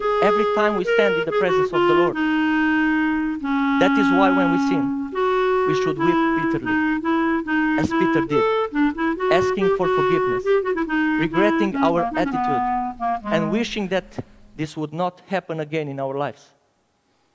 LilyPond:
\new Staff \with { instrumentName = "clarinet" } { \time 4/4 \tempo 4 = 141 gis'2 ais'4 gis'8 fis'8 | f'4 dis'2. | cis'1 | fis'2 e'4. dis'8~ |
dis'8 e'4 dis'4 e'4 a'8~ | a'8 d'8 e'8 fis'4 g'8 fis'4~ | fis'8 g'8 fis'16 e'16 dis'4 e'4 cis'8 | ais8 dis'16 cis'16 b4. ais8 gis4 | }